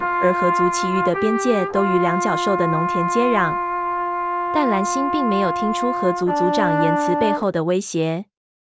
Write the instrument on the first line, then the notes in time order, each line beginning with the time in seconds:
trombone
0.00 F4
1.13 G4
1.74 F4
6.26 D4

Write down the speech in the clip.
而河族其余的边界都与两角兽的农田接壤。但蓝星并没有听出河族族长言辞背后的威胁。